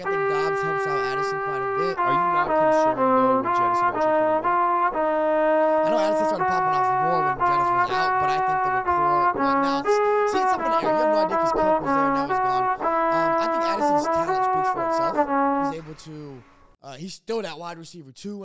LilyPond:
\new Staff \with { instrumentName = "trombone" } { \time 4/4 \tempo 4 = 122 g'1 | f'4 dis'4 c'4 f'4 | dis'4 f'4 dis'2~ | dis'4 fis'2 f'4 |
fis'2 f'4 cis'4 | gis'4 fis'8 e'8 dis'4 e'8 dis'8 | cis'4 fis'4 e'2 | d'8 e'8 fis'4 e'8. d'16 cis'4 | }